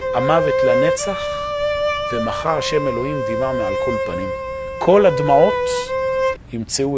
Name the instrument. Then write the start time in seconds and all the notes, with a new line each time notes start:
violin
0.00 C5
0.98 D5
2.47 C5
4.90 B4
5.86 C5